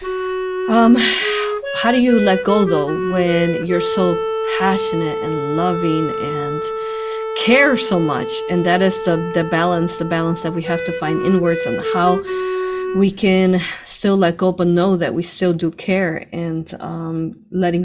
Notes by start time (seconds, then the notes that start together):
0.01 F#4
1.20 G#4
1.62 C#5
2.06 B4
2.46 A4
2.65 G4
2.85 F#4
3.24 B4
3.67 A4
10.63 B4
11.03 F#4
11.41 B4
11.82 A4
12.03 G4
12.24 F#4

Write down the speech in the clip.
Um, how do you let go though when you're so passionate and loving and care so much? And that is the the balance, the balance that we have to find inwards and how we can still let go but know that we still do care and um, letting